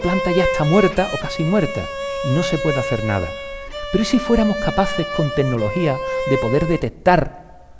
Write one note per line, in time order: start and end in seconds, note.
0.00 0.61 C5
0.61 0.92 C#5
0.97 1.22 D#5
1.22 3.69 C#5
3.71 5.57 D5
5.57 6.81 C5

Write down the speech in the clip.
planta ya está muerta o casi muerta y no se puede hacer nada. Pero ¿y si fuéramos capaces con tecnología de poder detectar